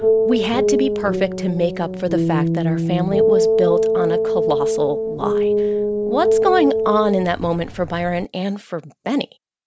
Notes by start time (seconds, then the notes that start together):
0.00 A3
0.52 G#3
1.06 F#3
2.07 E3
3.11 A3
5.20 G#3
6.20 A3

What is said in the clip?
we had to be perfect to make up for the fact that our family was built on a colossal lie. What's going on in that moment for Byron and for Benny?